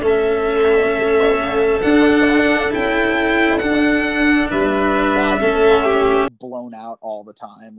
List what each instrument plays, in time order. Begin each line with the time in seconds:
0.00 tuba A3, cello C#4, violin A4
0.06 violin E5
1.81 cello D4, tuba D4, violin F#5
2.70 tuba C#4, cello E4, violin G5
3.57 tuba D4, cello D4, violin F#5
4.50 tuba G3, violin B4 E5
5.40 tuba A3, cello C#4, violin A4
5.84 violin G4